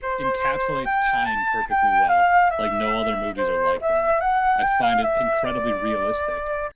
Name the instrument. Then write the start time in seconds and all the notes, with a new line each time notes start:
flute
0.02 C5
0.84 G5
1.25 A5
1.70 G5
2.08 F5
2.50 E5
3.37 C5
3.81 E5
4.20 F#5
4.61 G5
4.82 F5
5.02 E5
5.44 D5